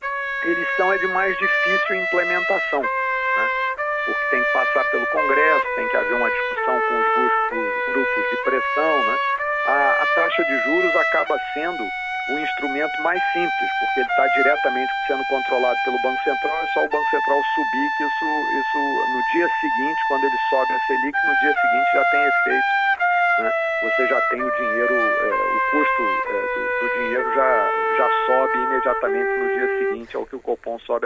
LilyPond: \new Staff \with { instrumentName = "trumpet" } { \time 4/4 \tempo 4 = 64 cis''4. d''8 e''4 c''4 | d''4. c''8 b'4 a'4 | b'4 cis''4 d''4 e''4 | fis''2 g''4 f''8 g''8~ |
g''2 a''2~ | a''2~ a''8 g''8 f''4 | g''8 f''8 e''4 d''4 c''4 | b'4 a'2 g'4 | }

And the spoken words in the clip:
Eles são é de mais difícil implementação, né? porque tem que passar pelo Congresso, tem que haver uma discussão com os, os grupos de pressão, né? a, a taxa de juros acaba sendo o instrumento mais simples, porque ele está diretamente sendo controlado pelo Banco Central, é só o Banco Central subir que isso, isso no dia seguinte, quando ele sobe a Selic, no dia seguinte já tem efeito. Né? Você já tem o dinheiro, é, o custo é, do, do, dinheiro já, já sobe imediatamente no dia seguinte ao que o Copom sobe